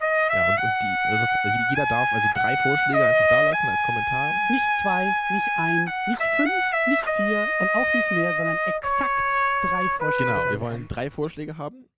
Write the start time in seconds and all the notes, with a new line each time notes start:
0.00 D#5
0.29 E5
0.57 F#5
1.75 G#5
2.35 F#5
2.93 D#5
3.52 G#5
5.86 F#5
6.19 E5
6.45 F#5
6.72 E5
7.05 D#5
8.82 C#5
9.99 B4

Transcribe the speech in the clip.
Ja, und, und die, das heißt, jeder darf also drei Vorschläge einfach dalassen als Kommentar. Nicht zwei, nicht ein, nicht fünf, nicht vier und auch nicht mehr, sondern exakt drei Vorschläge. Genau, wir wollen haben. drei Vorschläge haben.